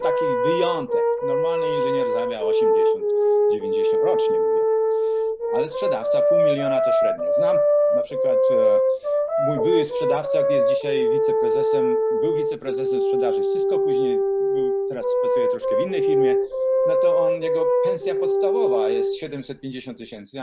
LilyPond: \new Staff \with { instrumentName = "horn" } { \time 4/4 \tempo 4 = 100 b'4. ais'8 b'2 | a'4 gis'4 a'2~ | a'4 ais'8 c''8 d''4 e''4 | d''4. c''4. d''8 e''8 |
a'8 b'8 cis''4 a'2~ | a'4 g'2.~ | g'4 b'4 c''8 g'4 c''8~ | c''4 b'4 g'2 | }